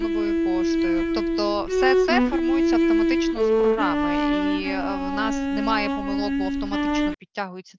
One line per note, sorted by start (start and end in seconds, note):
0.00 1.67 E4
1.67 2.09 F#4
2.09 2.30 B3
2.31 3.36 E4
3.36 3.78 A3
3.78 4.62 D4
4.63 6.71 C#4
6.71 7.13 D4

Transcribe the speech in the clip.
новою поштою. Тобто, все це формується автоматично з програми, і е, в нас немає помилок, бо автоматично підтягуються